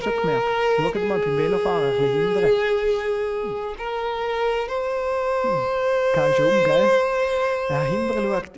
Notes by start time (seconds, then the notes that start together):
0.00 A#4
0.94 G#4
3.78 A#4
4.68 C5